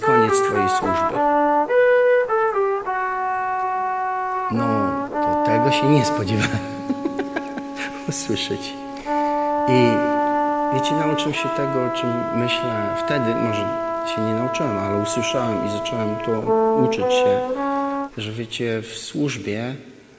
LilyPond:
\new Staff \with { instrumentName = "trombone" } { \time 4/4 \tempo 4 = 106 a'8 g'8 fis'8 e'8 d'4 b'4 | a'8 g'8 fis'2. | cis'4 d'2 cis'4~ | cis'1 |
d'1 | e'1~ | e'1~ | e'4 a4 b4 cis'4 | }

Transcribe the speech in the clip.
koniec Twojej służby. No, to tego się nie spodziewałem usłyszeć. I wiecie, nauczyłem się tego, o czym myślę wtedy, może się nie nauczyłem, ale usłyszałem i zacząłem to uczyć się, że wiecie, w służbie